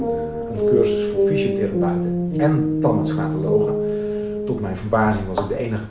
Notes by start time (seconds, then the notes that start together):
0.00 A#3
0.56 G#3
1.13 G3
1.73 F3
2.31 D#3
3.44 G#3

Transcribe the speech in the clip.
een, een cursus voor fysiotherapeuten en tandartsgatologen. Tot mijn verbazing was ik de enige